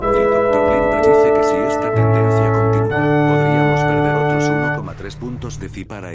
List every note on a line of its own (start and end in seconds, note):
0.00 0.98 G#3
0.00 0.48 E4
0.00 0.97 B4
0.00 2.89 E5
0.48 1.92 D4
0.97 1.93 A3
0.97 4.84 A4
1.92 2.90 A2
1.92 2.89 C#4
2.89 4.83 D3
2.89 4.82 D4
2.89 4.83 F#5